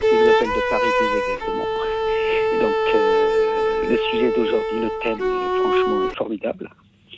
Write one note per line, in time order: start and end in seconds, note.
0.01 0.44 A4
0.44 1.37 B4
1.40 5.18 A4
5.18 6.10 F#4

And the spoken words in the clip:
Je vous appelle de Paris plus exactement. Et donc, euh, le sujet d'aujourd'hui, le thème, est, franchement, est formidable.